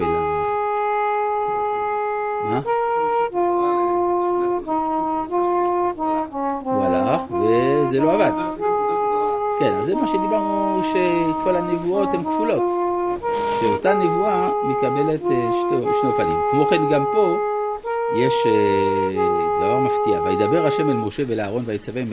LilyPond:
\new Staff \with { instrumentName = "saxophone" } { \time 4/4 \tempo 4 = 91 gis'1 | ais'4 f'2 dis'4 | f'4 dis'8 cis'8 c'4 f'4 | dis'4 gis'2 dis'4~ |
dis'2 cis'8 dis'8 f'4 | ais'4 gis'2 f'4 | gis'2. ais'4~ | ais'4 gis'2. | }